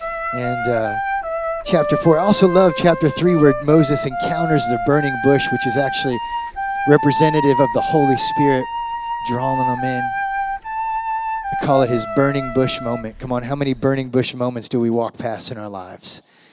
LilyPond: \new Staff \with { instrumentName = "flute" } { \time 4/4 \tempo 4 = 147 e''4 f''4 g''4 e''4 | d''4 c''2. | d''4 e''4 f''2 | g''2. ais''4 |
g''4 a''4 ais''4 g''4 | a''4 ais''2 a''4 | g''2 a''2 | g''8 f''8 e''2. | }